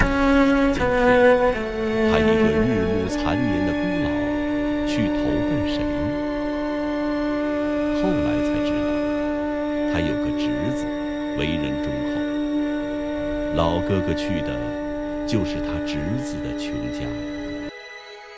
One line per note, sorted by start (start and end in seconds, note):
0.00 0.75 C#4
0.79 1.53 B3
1.53 3.07 A3
3.08 17.69 D4